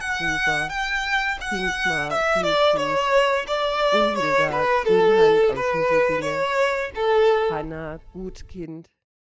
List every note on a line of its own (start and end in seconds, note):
0.00 0.69 F#5
0.69 1.38 G5
1.40 2.09 F#5
2.10 2.43 E5
2.43 2.76 D5
2.76 3.45 C#5
3.47 4.15 D5
4.15 4.49 C#5
4.52 4.84 B4
4.84 5.53 A4
5.55 6.21 B4
6.21 6.90 C#5
6.95 7.64 A4